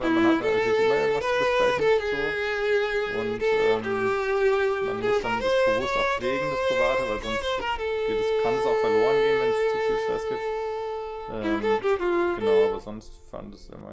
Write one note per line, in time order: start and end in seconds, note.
0.02 0.42 E4
0.42 1.20 A4
1.20 1.79 B4
1.79 1.99 A4
1.99 3.39 G#4
3.39 3.79 A4
3.83 5.01 G4
5.01 5.21 G#4
5.22 5.40 A#4
5.40 5.80 C5
5.80 6.20 C#5
6.21 7.21 C5
7.22 7.42 C#5
7.42 7.60 C5
7.60 7.78 A#4
7.78 11.38 A4
11.42 11.61 E4
11.61 11.81 A4
11.82 11.99 G4
11.99 12.39 F4
12.39 12.79 A4